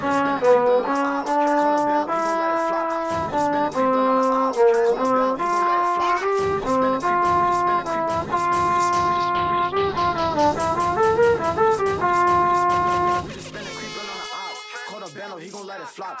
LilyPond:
\new Staff \with { instrumentName = "trombone" } { \time 4/4 \tempo 4 = 145 cis'4 b4 cis'4 d'4~ | d'4 e'2. | d'4 c'2 ais4 | c'4 f'2 g'4 |
c'4 f'2 e'4 | f'2.~ f'8 g'8 | f'8 e'8 d'8 e'8 f'8 a'8 ais'8 e'8 | a'8 g'8 f'2. | }